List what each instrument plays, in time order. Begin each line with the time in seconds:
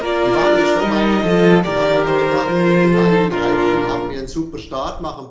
0.00 cello A#3, viola F4, violin A#4 D5
0.43 cello D4
0.79 cello G3, viola D#4, violin D#5
1.23 cello F3, viola F4, violin A4
1.63 cello D#3, viola G4, violin A#4 D5
2.07 violin C5
2.47 cello F3, viola F4
2.91 violin A4
3.11 viola D#4
3.29 cello A#2, viola D4, violin F4 A#4